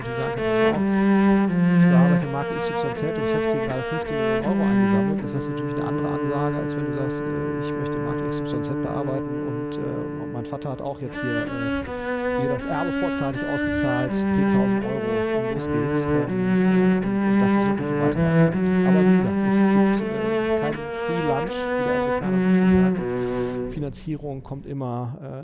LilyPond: \new Staff \with { instrumentName = "cello" } { \time 4/4 \tempo 4 = 81 ais8 a8 g4 f4 ais4 | a4 ais8 a8 g4 d4~ | d1~ | d2. d'8 cis'8 |
b4 cis'4 d'4 g4 | a4 d4 fis4 g4 | d8 e8 fis4 g4 a4 | ais4 b4 fis4 b,4 | }